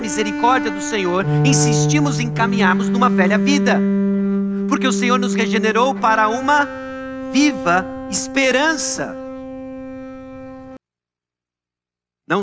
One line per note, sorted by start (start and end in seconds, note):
0.00 1.20 D4
1.22 2.38 D3
2.38 5.98 G3
5.99 10.77 C4